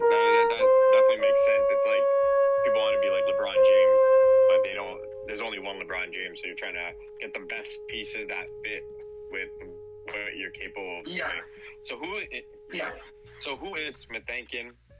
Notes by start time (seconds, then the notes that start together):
0.00 A#4
0.59 C5
1.18 C#5
3.53 C5
4.71 G#4